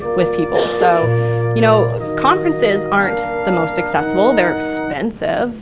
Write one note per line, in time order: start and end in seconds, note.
0.00 2.96 A#3
0.00 1.00 A#3
0.00 1.98 F4
0.00 1.97 D5
1.01 1.98 A#2
1.98 2.96 D#3
1.98 2.97 F#4
1.98 2.98 D#5
2.97 3.95 A#3
2.97 3.95 D4
2.97 4.93 A#4
2.97 3.95 F5
3.95 4.93 D#4
3.95 4.93 F#5